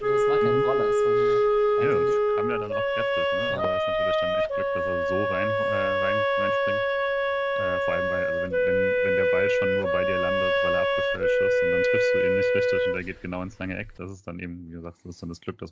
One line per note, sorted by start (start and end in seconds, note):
0.00 2.69 G#4
2.69 3.57 C#5
3.57 4.47 D#5
4.49 8.50 C#5
8.50 9.83 B4
9.83 11.17 C#5
11.19 12.98 B4